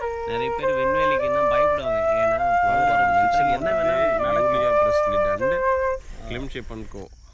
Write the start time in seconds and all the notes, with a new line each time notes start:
0.00 A#4
0.61 C5
1.18 D5
1.82 E5
2.38 F5
3.60 E5
4.18 D5
5.39 C5